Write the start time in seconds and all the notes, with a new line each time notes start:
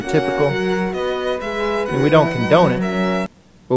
0.00 A#3 C#4 F#4 F#5
0.45 F#3 F#4 A#4
0.92 B3 B4 D#5
1.41 G#3 G#4 E5
1.86 D#3 F#4 F#5
2.10 E3 E4
2.36 F#3 D#4
2.59 B3
2.79 C#4 A#4 E5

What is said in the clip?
typical? I mean, we don't condone it, but